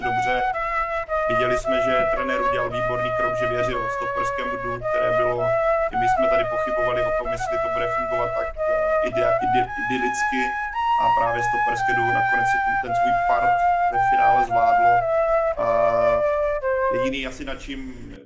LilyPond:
\new Staff \with { instrumentName = "flute" } { \time 4/4 \tempo 4 = 112 fis''4 e''4 dis''4 e''4 | cis''4 dis''2 cis''4~ | cis''4 dis''4 e''4 fis''8 e''8 | dis''4. e''16 fis''16 e''2 |
dis''4 e''8 fis''8 gis''2 | ais''4 gis''4 g''2 | f''2 g''4 f''4 | e''4 d''2 c''4 | }